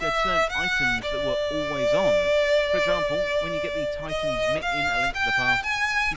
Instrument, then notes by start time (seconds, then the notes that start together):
violin
0.00 E5
0.49 F#5
1.02 D5
4.08 D#5
4.62 F5
5.14 G5
5.63 G#5